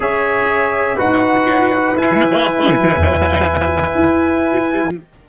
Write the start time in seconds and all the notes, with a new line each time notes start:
0.00 C#4 G#4 C#5 E5
0.96 D#4 F#4 B4 F#5
1.96 E4 G#5
2.96 E2
3.94 E4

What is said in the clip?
Y, y no sé qué haría porque no, no. Es que,